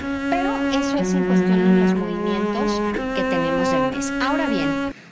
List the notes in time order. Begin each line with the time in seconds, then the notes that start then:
0.00 C#4
0.97 F#3
1.96 G#3
2.96 C4
3.93 C#4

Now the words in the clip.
pero eso es en cuestión en los movimientos que tenemos del mes. Ahora bien,